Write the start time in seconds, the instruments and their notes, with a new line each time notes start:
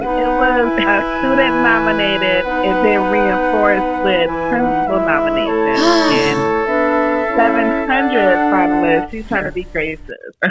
0.00 bassoon B3, clarinet D#4, oboe B4, flute F#5
0.60 bassoon E4, clarinet E4, flute G#5
1.21 bassoon E3
2.42 bassoon B3, clarinet D#4, flute F#5
4.25 bassoon E3, clarinet E4, flute G#5
4.56 clarinet D#4, flute F#5
4.86 bassoon G#3, clarinet E4, flute E5
5.45 bassoon A3, oboe A4, flute C#5
6.65 bassoon B3, clarinet D4, flute E5
7.27 bassoon C#4, clarinet E4
7.86 bassoon D4, clarinet D4, flute F#5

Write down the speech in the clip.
It was a student nominated and then reinforced with principal nomination. and 700 finalists. She's trying to be gracious.